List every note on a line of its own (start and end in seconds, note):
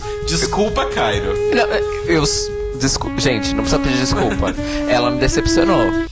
0.00 3.02 G#4
3.02 4.54 C#4
4.56 5.31 D4
5.31 6.07 E4